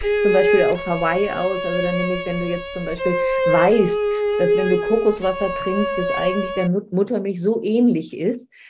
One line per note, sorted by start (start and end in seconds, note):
0.01 0.74 G#4
0.74 2.97 C#5
2.97 3.70 C5
3.70 5.18 G#4
5.21 6.67 C#5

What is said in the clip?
zum Beispiel auf Hawaii aus? Also dann nämlich, wenn du jetzt zum Beispiel weißt, dass wenn du Kokoswasser trinkst, das eigentlich der Muttermilch so ähnlich ist,